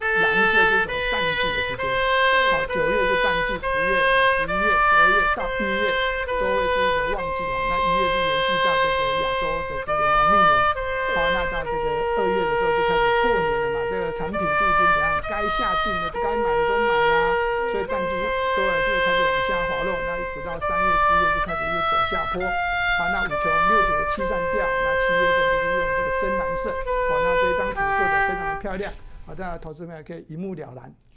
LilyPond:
\new Staff \with { instrumentName = "oboe" } { \time 4/4 \tempo 4 = 67 a'4 b'4 c''4 b'4 | c''4 d''4 c''4 b'4 | c''2. d''4 | c''4 ais'2. |
d''4 dis''4 ais'2 | c''2. d''4 | e''4 f''4 d''4 c''4~ | c''2 b'4 g'4 | }